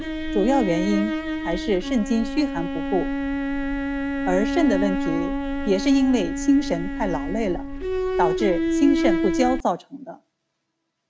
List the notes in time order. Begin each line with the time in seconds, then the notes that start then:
0.00 D#4
1.81 C#4
7.81 F#4
8.39 E4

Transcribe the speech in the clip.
主要原因还是肾经虚寒不固，而肾的问题也是因为心神太劳累了，导致心肾不交造成的。